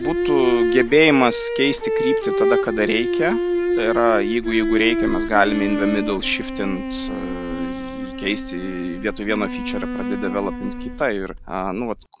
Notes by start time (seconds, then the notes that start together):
0.00 F4
0.90 A#4
1.80 A4
2.21 G4
2.66 F4
4.43 E4
5.31 D4
6.21 C4
9.27 B3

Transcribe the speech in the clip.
būtų gebėjimas keisti kryptį tada, kada reikia, Tai yra, jeigu, jeigu reikia, mes galime in the middle shiftint, keisti vietoj vieno feature, pradėti developint kitą ir, nu, vat,